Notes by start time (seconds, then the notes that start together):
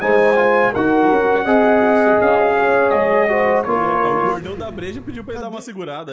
0.00 G#3 D#4 C5 G#5
0.35 F4
0.72 D#4 F#4 A#4 F#5
1.10 C#4
1.44 C4 G#4 D#5
2.20 C#4 F5
2.56 C#5
2.89 G#3 D#5
3.28 F#4 C5
3.63 A#3 F4 A#4 C#5